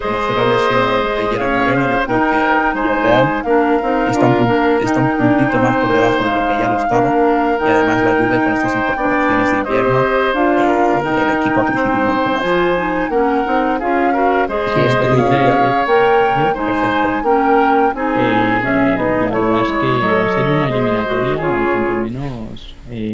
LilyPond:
<<
  \new Staff \with { instrumentName = "flute" } { \time 4/4 \tempo 4 = 87 dis''2 f''4 g''4 | gis''4 f''2 g''4~ | g''4 f''2 g''4~ | g''2 dis''4 f''4 |
g''2 gis''4 fis''4 | f''4 dis''4 f''4 g''4 | gis''4 g''4 gis''4 e''8 dis''8 | cis''4 dis''2 cis''4 | }
  \new Staff \with { instrumentName = "oboe" } { \time 4/4 c''2 cis''8 c''8 ais'4 | c''4 ais'2. | c''2 ais'2~ | ais'8 c''8 d''4 c''4. ais'8~ |
ais'4 c''2 ais'4 | gis'8 ais'8 c''4 cis''2 | c''4 ais'4 gis'2 | cis''2 c''4 gis'4 | }
  \new Staff \with { instrumentName = "clarinet" } { \time 4/4 gis'2. dis'4~ | dis'4 d'8 dis'8 f'8 d'8 dis'4~ | dis'2 d'4 dis'4~ | dis'4 d'4 g'4 f'4 |
dis'2 f'8 dis'8 cis'8 dis'8 | f'8 fis'8 gis'2 ais'4 | dis'4 cis'4 dis'4 cis'8 dis'8 | e'4 a'4 gis'8 fis'8 f'4 | }
  \new Staff \with { instrumentName = "bassoon" } { \time 4/4 gis8 ais8 c'8 gis8 cis'4 dis'4 | gis4 ais8 c'8 d'8 ais8 dis'8 d'8 | c'8 ais8 gis4 ais4 dis4 | dis'4 b4 c'4 d'4 |
dis'4 c'4 f4 ais8 c'8 | cis'4 gis4 cis'4 ais4 | gis4 ais4 c'4 cis'8 b8 | a8 gis8 fis4 gis4 cis4 | }
>>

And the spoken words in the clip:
conocer la lesión de Gerard Moreno, yo creo que el Villarreal está un, está un puntito más por debajo de lo que ya lo estaba. Y además la Juve con estas incorporaciones de invierno, eh, el equipo ha crecido un montonazo. Si Si me tú, permite Sergio. perfecto. Eh, la verdad es que va a ser una eliminatoria cuanto menos eh,